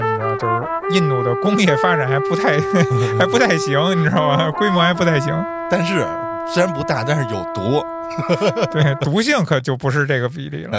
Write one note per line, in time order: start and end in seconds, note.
0.00 0.20 A4
0.20 0.40 G4
0.41 0.61 F4
0.63 0.82 E4
0.82 1.64 G4
1.65 2.05 A4
2.05 4.10 G4
4.10 4.51 C4
4.55 4.94 F4
4.94 9.04 E4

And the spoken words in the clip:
你知道，就是印度的工业发展还不太还不太行，你知道吗？规模还不太行，但是虽然不大，但是有毒。对，毒性可就不是这个比例了。